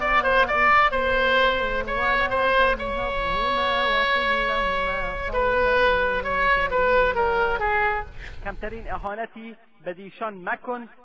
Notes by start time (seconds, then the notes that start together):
0.00 D5
0.23 C5
0.47 D5
0.91 C5
1.86 C#5
2.30 C5
2.78 C#5
5.32 B4
6.23 C#5
6.70 B4
7.15 A#4
7.59 G#4